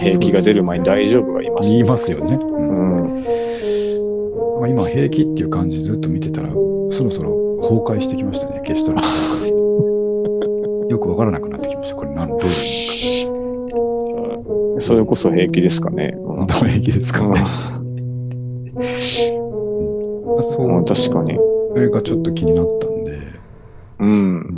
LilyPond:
\new Staff \with { instrumentName = "tuba" } { \time 4/4 \tempo 4 = 83 f4 c'4 ais4 dis'8 d'8 | c'8 ais8 gis4 ais4 dis4~ | dis4 g4 gis8 ais8 c'8 cis'8 | dis'4 gis2. |
cis'4 ais4 b4 ais4 | gis8 fis8 e4 fis4 b,4~ | b,2 b8 ais8 gis4 | ais4 b8 a8 gis8 e8 a4 | }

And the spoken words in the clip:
平気が出る前に大丈夫がいます。言いますよね。うんうん。なんか今、平気っていう感じずっと見てたら、そろそろ崩壊してきましたね、ゲシュタルト崩壊 よくわからなくなってきました。これなん、どういう意味あそれこそ平気ですかね。うん平気ですかね。まあそううん確かに。それがちょっと気になったんで、うんう。